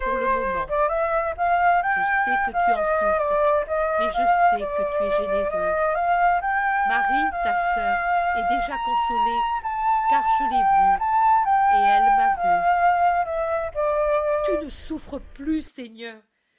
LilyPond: \new Staff \with { instrumentName = "flute" } { \time 4/4 \tempo 4 = 131 c''4. d''8 e''4 f''4 | g''4. f''8 dis''4 d''4 | dis''4 f''4 d''2 | dis''4 f''4 g''2 |
f''2. ais''4~ | ais''4 a''2 g''4 | a''4 g''2 f''4~ | f''4 e''4 d''2 | }